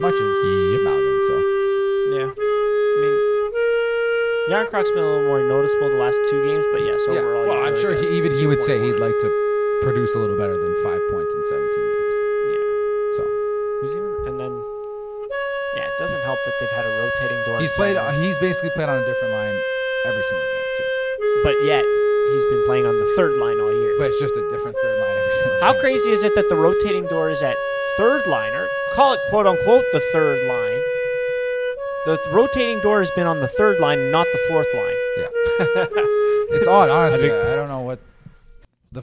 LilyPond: \new Staff \with { instrumentName = "clarinet" } { \time 4/4 \tempo 4 = 51 g'2 gis'4 ais'4 | gis'1~ | gis'1~ | gis'4 cis''2. |
c''2 gis'2~ | gis'4 c''4 gis'4 cis''4~ | cis''4 b'2 cis''4~ | cis''8 b'4. ais'8 gis'8 ais'4 | }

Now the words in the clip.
much as Yep. Malgin. So yeah. I mean, Jarnkrok's been a little more noticeable the last two games, but yes, yeah. overall, yeah. well, he I'm really sure he, even he would say 2.1. he'd like to produce a little better than five points in 17 games. yeah. So Who's even and then yeah, it doesn't help that they've had a rotating door. he's at played. center, He's basically played on a different line every single game too. but yet he's been playing on the third line all year. But it's just a different third line every single. How game. crazy is it that the rotating door is at third liner? call it quote unquote the third line, The rotating door has been on the third line, not the fourth line. Yeah. it's odd, honestly. think- I, I don't know what the